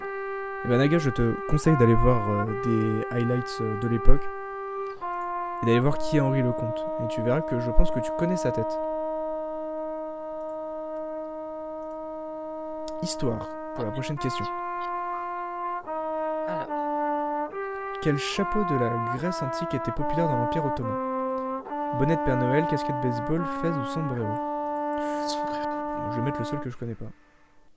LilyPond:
\new Staff \with { instrumentName = "trombone" } { \time 4/4 \tempo 4 = 72 g'2 f'4 g'4~ | g'2 f'4 dis'4~ | dis'1~ | dis'1~ |
dis'4 f'2 dis'4 | d'4 g'4 f'4 e'4 | d'4 c'4 d'2 | cis'4 d'2. | }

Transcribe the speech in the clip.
Et ben Naga, je te conseille d'aller voir euh, des highlights euh, de l'époque et d'aller voir qui est Henri Lecomte. Et tu verras que je pense que tu connais sa tête. Histoire, pour la prochaine question. Alors, Quel chapeau de la Grèce antique était populaire dans l'Empire ottoman? Bonnet de Père Noël, casquette baseball, fez ou sombrero? Moi, Je vais mettre le seul que je connais pas.